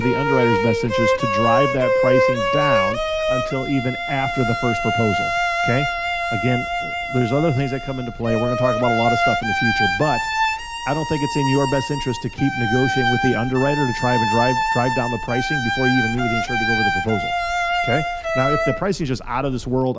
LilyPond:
\new Staff \with { instrumentName = "violin" } { \time 4/4 \tempo 4 = 102 ais'4. c''8 cis''4 c''4 | cis''4 dis''4 f''2~ | f''1~ | f''2 dis''4 f''4 |
g''4 a''4 ais''2~ | ais''4 g''2 a''4~ | a''2 g''4. f''8 | g''4 f''2 e''4 | }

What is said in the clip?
the underwriter's best interest to drive that pricing down until even after the first proposal. Okay? Again, uh, there's other things that come into play. We're going to talk about a lot of stuff in the future, but I don't think it's in your best interest to keep negotiating with the underwriter to try and drive drive down the pricing before you even meet with the insured to go over the proposal. Okay. Now, if the pricing is just out of this world,